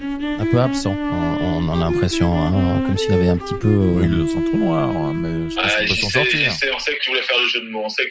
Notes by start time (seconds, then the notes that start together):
0.00 C#4
0.20 D4
0.40 E4
0.62 C#4
0.83 D4
1.71 G4
1.87 F4
2.11 E4
2.32 D4
2.52 C4
2.94 A4
3.40 G4
3.61 F4
3.80 E4